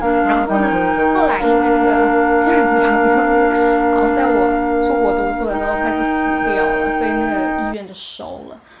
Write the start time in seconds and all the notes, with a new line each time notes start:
0.00 A#3 D4 A#4 F5
0.24 G#3
0.47 G3 D#4 G5
0.70 F3
0.95 D#3
1.37 A#3 D4 F5
5.48 D#4 G5
6.41 D#3
7.29 D#4